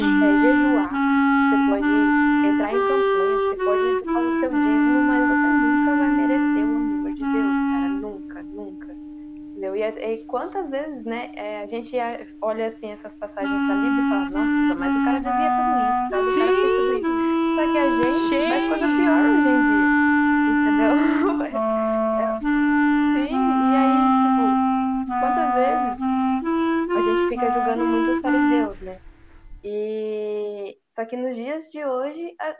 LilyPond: \new Staff \with { instrumentName = "clarinet" } { \time 4/4 \tempo 4 = 67 d'4 cis'4 d'4 g'4 | fis'8 e'8 d'2. | cis'4 d'2.~ | d'2. cis'4 |
d'8 cis'8 b4 fis'4 e'4~ | e'4 d'2. | a4 d'4 c'2 | b4 c'8 e'8 f'8 b8 e'8 d'8 | }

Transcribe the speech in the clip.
é, jejuar, você pode entrar em campanha, você pode dar o seu dízimo, mas você nunca vai merecer o amor de Deus, cara, nunca, nunca. Entendeu? E, e quantas vezes, né, é, a gente olha assim essas passagens da Bíblia e fala, nossa, mas o cara devia tudo isso, olha, o Sim. cara fez tudo isso. Só que a gente faz coisa pior hoje em dia. Entendeu? é, sim, e aí, tipo, quantas vezes a gente fica julgando muito os fariseus, né? E só que nos dias de hoje,